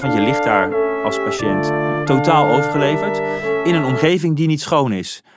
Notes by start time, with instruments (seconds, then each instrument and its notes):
0.00 trombone D4, tuba D4, horn A4, trumpet F5
0.69 tuba A3, trombone C#4, trumpet E5
1.05 horn G4
1.38 tuba D3, trombone A3, horn F4, trumpet D5
2.05 trombone D4, horn A4, trumpet F5
2.73 tuba G3, horn A#4, trumpet E5
3.41 tuba A3, trombone C#4, horn A4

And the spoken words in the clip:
Want je ligt daar als patiënt totaal overgeleverd in een omgeving die niet schoon is.